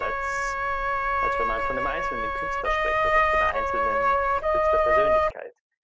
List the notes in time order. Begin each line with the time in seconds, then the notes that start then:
0.00 C#5
2.64 D#5
3.52 C#5
4.41 D#5